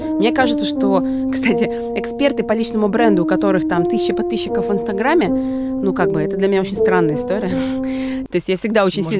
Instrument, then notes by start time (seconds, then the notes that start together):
tuba
0.00 D#4
0.40 D4
0.74 C4
1.49 A#3
2.96 D#4
3.73 F4
4.48 A#3
5.26 C4
5.98 G3
6.76 A3
7.11 B3
7.49 C4